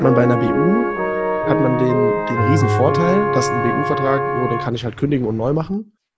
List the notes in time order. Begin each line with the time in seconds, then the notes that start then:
0.00 A#3 C#4 F4 C#5
0.49 G#3
0.95 F#3 D#4 A#4
1.42 D#3 G#4
1.63 F#4
1.88 G#3 G#4 C5
2.35 G#2 F4
2.60 F#4
2.81 C#3 F4 C#5